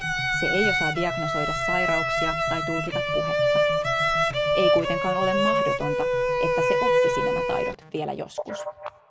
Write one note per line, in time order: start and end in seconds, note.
0.00 0.95 F#5
0.95 2.88 E5
2.91 3.84 D5
3.84 4.32 E5
4.33 4.81 D5
4.83 5.79 C#5
5.79 7.73 B4